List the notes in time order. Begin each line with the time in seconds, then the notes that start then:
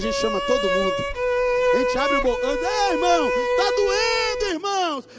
0.00 C#5
1.14 B4
1.96 C#5
2.26 B4